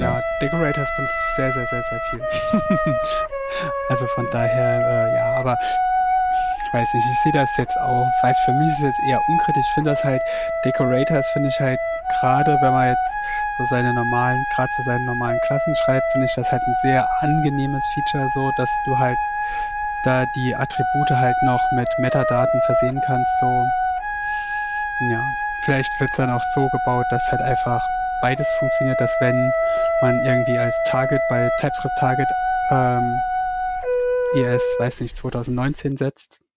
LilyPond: \new Staff \with { instrumentName = "flute" } { \time 4/4 \tempo 4 = 55 e''2 dis''4 cis''4 | e''4 fis''4 gis''4 fis''4 | gis''4 e''2 fis''4 | gis''2 e''4 fis''4 |
gis''2. fis''4 | e''16 dis''16 e''8 fis''4 gis''2 | fis''2 e''2~ | e''4 fis''2 b'4 | }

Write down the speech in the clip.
Ja, Decorators benutze ich sehr, sehr, sehr, sehr viel. also von daher, äh, ja, aber weiß nicht, ich sehe das jetzt auch, weiß für mich ist es jetzt eher unkritisch. Ich finde das halt, Decorators finde ich halt gerade, wenn man jetzt so seine normalen, gerade zu seinen normalen Klassen schreibt, finde ich das halt ein sehr angenehmes Feature so, dass du halt da die Attribute halt noch mit Metadaten versehen kannst, so. Ja, vielleicht wird's dann auch so gebaut, dass halt einfach beides funktioniert, dass wenn man irgendwie als Target bei TypeScript Target ähm, ES, weiß nicht, 2019 setzt,